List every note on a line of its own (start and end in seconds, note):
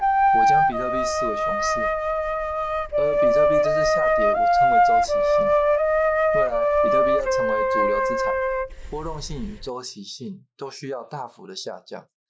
0.00 0.71 G5
0.71 2.88 D#5
2.91 3.63 D5
3.63 4.34 D#5
4.34 5.06 F5
5.07 5.76 D5
5.76 6.49 D#5
6.50 7.22 D5
7.25 8.69 C5